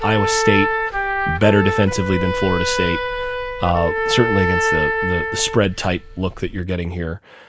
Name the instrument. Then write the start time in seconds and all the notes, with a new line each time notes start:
oboe
0.00 A4
0.92 G4
1.41 A4
1.86 B4
3.74 A4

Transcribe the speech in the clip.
Iowa State, better defensively than Florida State. Uh, certainly against the, the, the spread type look that you're getting here.